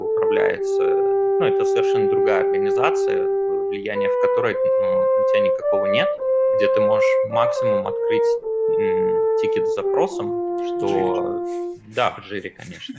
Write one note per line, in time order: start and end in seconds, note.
0.00 0.56 A4
0.56 3.92 G4
3.92 4.48 B4
4.50 5.61 C5
5.61 6.17 D5
6.18 7.30 C5
7.30 7.55 D5
7.55 7.83 C5
7.84 8.40 A#4
8.42 9.80 A4
9.80 10.08 G4
10.11 11.79 F4